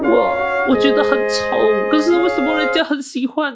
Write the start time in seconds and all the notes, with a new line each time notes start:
0.00 C#4 F4 C#5 F5
0.37 F#4
0.70 G#3 G#4 C5 D#5
2.09 C#4 C#5 F5
2.46 C5